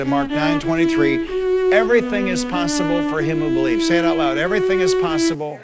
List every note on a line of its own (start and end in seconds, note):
0.03 0.29 C#4
0.29 0.61 D4
0.63 1.26 E4
1.28 1.89 F#4
1.89 2.52 B3
2.53 3.16 D4
3.18 4.43 E4
4.43 5.06 F#4
5.08 5.35 E4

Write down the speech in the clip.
in Mark 9 23, everything is possible for him who believes. Say it out loud. Everything is possible,